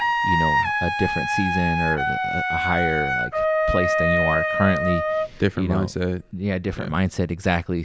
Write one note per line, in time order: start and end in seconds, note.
0.00 0.64 A#5
0.64 1.96 G#5
1.97 3.28 F#5
3.32 5.30 D#5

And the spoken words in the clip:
you know, a different season or a, a higher like place than you are currently. different You know, mindset. Yeah, different mindset exactly.